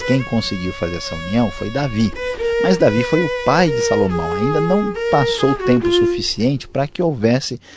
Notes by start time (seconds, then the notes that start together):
0.00 B4
0.19 C#5
2.15 B4
2.39 A#4
2.79 B4
3.66 A#4
4.09 G#4
4.95 A#4
5.38 G#4
5.59 F#4
5.81 F4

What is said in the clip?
Quem conseguiu fazer essa união foi Davi. Mas Davi foi o pai de Salomão. Ainda não passou tempo suficiente para que houvesse